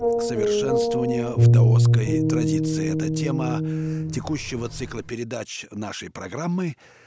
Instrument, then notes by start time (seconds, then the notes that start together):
tuba
0.00 A#3
0.34 G#3
0.67 A#3
1.36 A#2
2.04 D#3